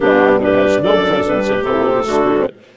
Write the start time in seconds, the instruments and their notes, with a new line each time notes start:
0.00 bassoon G2, horn B3, clarinet D4 G4
0.41 horn D4, clarinet G4 B4
0.82 bassoon F#2, clarinet A4 D5
1.26 bassoon G2, clarinet B4
1.45 clarinet G4
1.62 bassoon C3, clarinet A4
1.69 horn E4
1.86 horn C4
2.04 bassoon D3, horn A3, clarinet F#4
2.27 horn D4
2.38 horn C4